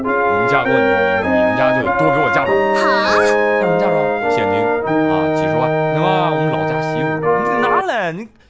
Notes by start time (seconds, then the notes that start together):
0.00 C#4 F4 G#4
0.07 F5
0.62 C4 A#4 C#5 G5
0.92 A#3
1.22 C4 D#4 D#5 G#5
1.81 C#4 F4 C#5 F5
2.45 G3 D#4 A#5
3.03 G#3 C5 G#5
3.63 F5
4.21 A#3 D4 A#4
4.81 D#3 D#4 G5
7.21 A#3 F4 D5
7.54 G#4